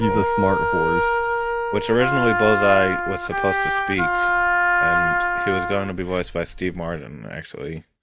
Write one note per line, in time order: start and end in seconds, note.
0.00 1.98 A#4
1.98 3.29 F4
3.30 3.96 G4
3.97 5.94 F4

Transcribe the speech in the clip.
He's a smart horse. Which originally Bullseye was supposed to speak, and he was going to be voiced by Steve Martin, actually.